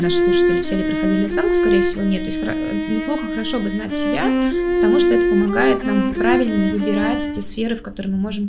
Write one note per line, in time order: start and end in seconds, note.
0.00 0.63 F4
0.63 1.28 D#4
1.30 1.94 F4
1.95 3.88 D#4
3.89 4.20 D4
4.20 4.51 C4
4.51 5.48 F4
5.48 5.80 G4
5.81 6.13 C4
6.15 6.45 F4
6.45 6.78 D#4
6.79 7.43 D4